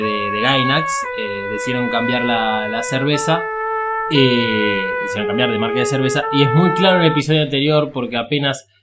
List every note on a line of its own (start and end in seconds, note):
0.00 1.03 C#5
1.03 3.10 B4
3.12 4.14 A4
4.14 5.17 B4
5.18 6.21 G#4
6.21 7.25 A4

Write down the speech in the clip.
de, de Gainax, eh, decidieron cambiar la, la cerveza eh, decidieron cambiar de marca de cerveza y es muy claro en el episodio anterior porque apenas